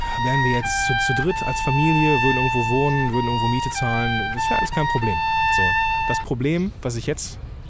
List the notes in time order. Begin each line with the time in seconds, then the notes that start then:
0.00 A#5
0.62 G5
1.28 A5
3.12 A#5
3.75 G5
4.36 A5
4.71 A#5
5.01 A5